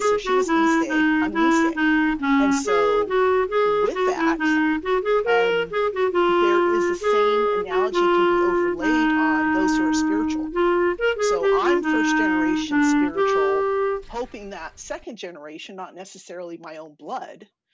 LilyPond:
\new Staff \with { instrumentName = "clarinet" } { \time 4/4 \tempo 4 = 137 gis'8 fis'8 e'4 dis'4 e'4 | dis'4 cis'4 gis'4 fis'4 | gis'4 fis'8 e'8 dis'4 fis'8 gis'8 | ais'4 gis'8 fis'8 f'2 |
gis'4. fis'8 f'2 | dis'1 | f'4 ais'8 gis'8 g'8 f'8 dis'4~ | dis'4 d'4 g'2 | }